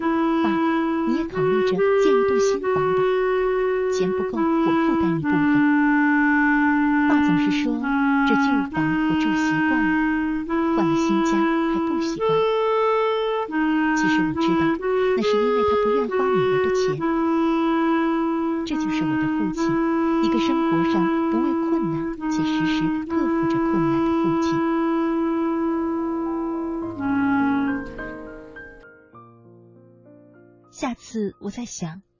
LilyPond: \new Staff \with { instrumentName = "clarinet" } { \time 4/4 \tempo 4 = 69 e'4. fis'8 g'4 fis'4~ | fis'4 e'4 d'2~ | d'4 cis'4 dis'2 | e'2 a'4. dis'8~ |
dis'8 e'8 fis'8 gis'4 fis'4 e'8~ | e'4. dis'4 e'4.~ | e'4. dis'4 e'4.~ | e'2. cis'4 | }